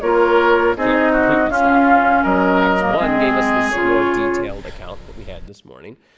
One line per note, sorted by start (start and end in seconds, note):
0.00 0.76 A#3
0.00 0.76 F4
0.00 0.76 A#4
0.00 0.74 C#5
0.76 1.48 C4
0.76 1.49 D#4
0.76 1.12 G#4
0.76 1.50 D#5
1.12 1.49 F#4
1.48 2.23 C#4
1.48 2.78 C#4
1.48 2.23 F4
1.48 2.23 F5
2.23 2.99 F#3
2.23 2.97 A#4
2.23 3.70 D#5
2.79 2.97 A#3
2.99 3.73 G#3
2.99 3.74 C4
2.99 4.47 G#4
3.70 4.48 C#3
3.70 4.48 F4
3.70 4.44 C#5